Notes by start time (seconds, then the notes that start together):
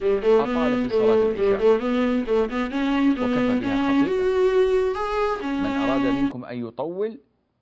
0.00 G3
0.22 A3
0.44 B3
0.90 A3
1.37 G3
1.59 A3
1.79 B3
2.27 A3
2.49 B3
2.70 C#4
3.16 B3
3.62 C#4
4.06 F#4
4.95 G#4
5.40 C#4